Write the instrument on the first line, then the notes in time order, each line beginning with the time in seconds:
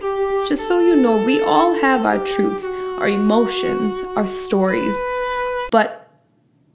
violin
0.00 G4
0.58 A4
2.09 G4
2.61 F#4
4.67 B4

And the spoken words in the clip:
just so you know, we all have our truths, our emotions, our stories, but